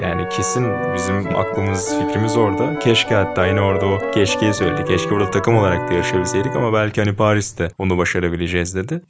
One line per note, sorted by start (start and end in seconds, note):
0.00 0.60 F#3
0.00 1.23 F#4
0.00 0.64 A#4
0.00 0.61 C#5
0.60 1.21 B3
0.60 1.21 B4
0.60 1.22 D5
1.21 1.85 C#4
1.21 1.84 E4
1.21 3.03 A4
1.21 1.54 E5
1.54 1.67 F#5
1.67 1.82 G5
1.85 2.74 D4
1.85 3.66 F#5
2.74 3.04 C#4
2.74 3.04 E4
3.04 3.37 B3
3.04 3.36 D4
3.04 3.95 D5
3.36 3.65 A3
3.36 3.65 C#4
3.65 3.96 G#3
3.65 3.96 B3
3.65 4.27 E5
3.96 4.25 A#3
3.96 4.26 C#4
3.96 4.56 C#5
4.25 4.55 B3
4.25 4.56 D4
4.25 4.85 D5
4.56 4.85 D3
4.56 4.86 F#4
4.56 5.17 B4
4.85 5.15 E3
4.85 5.15 G4
4.85 5.45 C#5
5.15 5.47 F#3
5.15 5.30 F#4
5.15 5.47 A#4
5.33 5.48 E4
5.47 6.68 B2
5.47 6.70 D4
5.47 6.68 F#4
5.47 6.70 B4